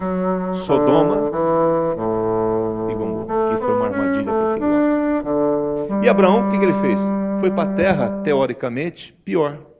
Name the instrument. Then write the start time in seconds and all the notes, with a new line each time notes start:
bassoon
0.00 F#3
0.67 D3
1.31 E3
1.95 A2
3.27 A3
3.59 B3
3.90 C#4
4.25 A3
4.58 D4
5.23 D3
5.88 G3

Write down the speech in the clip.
Sodoma e Gomorra, que foi uma armadilha para aquele homem. E Abraão, o que, ele fez? Foi para a terra, teoricamente, pior,